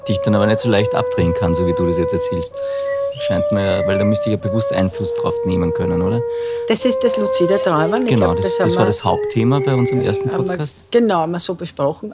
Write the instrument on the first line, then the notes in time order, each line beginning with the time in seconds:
horn
0.00 C#5
0.60 B4
2.51 C#5
3.16 D5
4.40 C#5
4.91 A#4
6.79 C5
7.73 G#4
8.04 A#4
9.03 G#4
9.32 G4